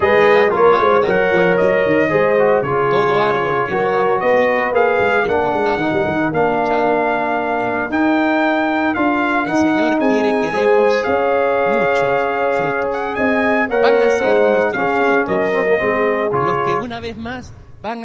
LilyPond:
<<
  \new Staff \with { instrumentName = "trumpet" } { \time 4/4 \tempo 4 = 114 dis''4 cis''4 fis''4 dis''4~ | dis''4 cis''2. | dis''4 f''4 fis''2 | f''2. g''4~ |
g''4 f''4 fis''4 gis''4~ | gis''4 f''2.~ | f''8 fis''8 gis''4 fis''2 | f''4 dis''2 cis''4 | }
  \new Staff \with { instrumentName = "horn" } { \time 4/4 b'4 ais'8 c''8 cis''2 | c''4 gis'2 ais'4 | b'2 ais'2~ | ais'1~ |
ais'2. gis'4 | c''4 cis''2.~ | cis''4 dis''4 cis''4 c''4 | gis'4 ais'4 gis'2 | }
  \new Staff \with { instrumentName = "trombone" } { \time 4/4 gis'4 f'4 ais'2 | gis'8 fis'8 f'2 fis'4~ | fis'4 gis'4 d'4 dis'4 | d'2. dis'4~ |
dis'4 f'4 dis'2 | gis'1~ | gis'2 ais'4 dis'4 | cis'4. c'16 ais16 c'4 f'4 | }
  \new Staff \with { instrumentName = "tuba" } { \time 4/4 gis4 ais8 gis8 fis8 f8 fis8 dis8 | gis4 cis2 fis4 | b4 ais8 gis8 ais8 gis8 dis16 g16 dis8 | ais2. dis'4~ |
dis'4 d'4 dis'4 c'4 | gis4 cis'2.~ | cis'4 c'4 ais4 gis4 | cis'4 fis4 gis4 cis4 | }
>>